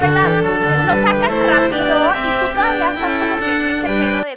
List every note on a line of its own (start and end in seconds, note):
0.00 0.20 D3
0.00 1.27 D4
0.00 0.21 F#4
0.00 0.82 A4
0.21 0.41 E3
0.21 0.42 G4
0.41 0.62 F#3
0.41 1.07 A4
0.64 0.86 D3
0.87 1.26 G3
0.87 1.30 B4
1.08 1.27 G4
1.26 1.68 A3
1.26 1.69 E4
1.26 1.69 A4
1.26 1.72 C5
1.69 2.12 B3
1.69 2.12 D4
1.69 2.97 G4
1.69 2.12 D5
2.12 2.55 C4
2.12 2.55 E5
2.55 2.97 B3
2.55 2.95 D4
2.55 3.40 G5
2.95 3.39 C#4
2.95 3.38 E4
2.95 3.84 A4
3.39 3.82 D4
3.39 4.23 D4
3.39 3.83 F#5
3.84 4.23 G3
3.84 4.23 B4
3.84 4.23 G5